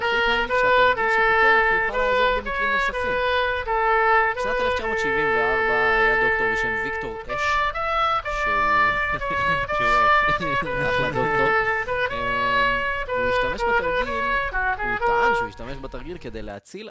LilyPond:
\new Staff \with { instrumentName = "oboe" } { \time 4/4 \tempo 4 = 124 ais'4 b'4 a'2 | b'4 cis''4 b'4. a'8~ | a'4 b'4 a'2~ | a'2. d''4 |
e''4 d''2 cis''4 | d''4. cis''8 b'4 a'4~ | a'8 b'8 cis''2 b'4 | ais'8 b'8 cis''4 fis'8 gis'8 ais'4 | }